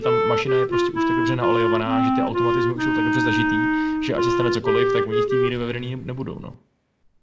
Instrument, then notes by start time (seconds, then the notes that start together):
clarinet
0.00 A4
0.45 G4
0.68 F4
0.92 E4
1.38 F4
1.83 C4
2.31 F4
2.74 D#4
4.13 F4
4.62 G4
5.07 G#4
5.27 G4